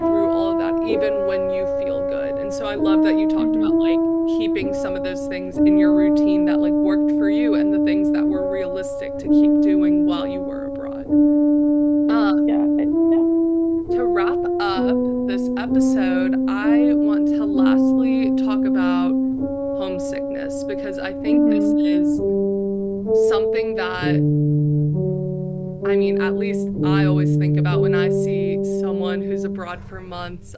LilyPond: \new Staff \with { instrumentName = "tuba" } { \time 4/4 \tempo 4 = 65 e'4 cis'2 dis'4 | e'4 cis'4 d'2~ | d'4 cis'4 d'4 cis'4 | d'2 e'4 f'4 |
b4 c'4 d'4 c'4~ | c'4 cis'2 d'4 | g4 a4 d4 fis4 | g4 d4 g2 | }